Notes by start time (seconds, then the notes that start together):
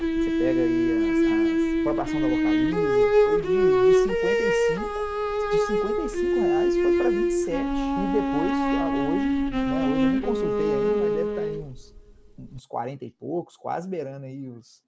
0.00 E4
2.05 D#4
2.72 G#4
3.44 F#4
4.08 A#4
4.76 G#4
6.13 F4
7.50 C#4
9.52 C4
10.22 G#3